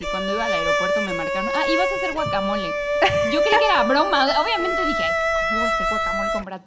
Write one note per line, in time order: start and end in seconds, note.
0.02 1.07 D5
1.07 2.14 C#5
2.17 4.26 D5
4.26 6.40 E5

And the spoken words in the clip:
Y cuando iba al aeropuerto me marcaron, ah, y vas a hacer guacamole. Yo creí que era broma. Obviamente dije, ay, ¿cómo voy a hacer guacamole con Brad?